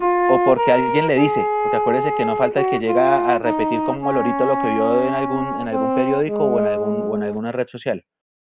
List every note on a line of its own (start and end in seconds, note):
0.00 0.54 F4
0.54 1.11 A#4
1.14 2.52 G#4
2.52 2.80 F#4
2.83 3.40 F4
3.40 3.96 D#4
3.97 5.67 C#4
5.67 6.22 C4
6.22 7.35 G#3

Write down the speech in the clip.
O porque alguien le dice, porque acuérdese que no falta el que llega a repetir como lorito lo que vio en algún, en algún periódico o en, algún, o en alguna red social.